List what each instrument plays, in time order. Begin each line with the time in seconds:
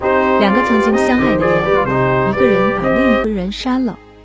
0.00 tuba C4, trombone D#4, horn G4, trumpet C5
0.45 trombone F4, horn G#4, trumpet D5
0.68 tuba B3, horn G4
0.91 tuba C4, trombone D#4, trumpet D#5
1.17 tuba D#3, trombone G4, horn C5
1.40 tuba F3, trombone G#4, trumpet D5
1.63 tuba G3, trombone G4, horn B4
1.75 trombone F4
1.84 tuba C3, trombone D#4, horn G4, trumpet C5
2.32 tuba G3, trombone G4, horn B4, trumpet D5
2.80 tuba C4, horn C5, trumpet D#5